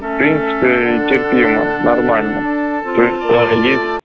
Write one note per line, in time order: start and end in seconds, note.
0.00 0.82 A3
0.00 0.80 C#4
0.00 3.20 A4
0.00 0.81 E5
0.81 2.42 D3
0.81 2.83 D4
0.81 2.41 F#5
2.41 2.83 D4
2.41 4.00 A5
2.83 3.22 C4
2.83 4.00 F4
3.20 3.61 A#3
3.20 4.00 D5
3.61 4.00 A3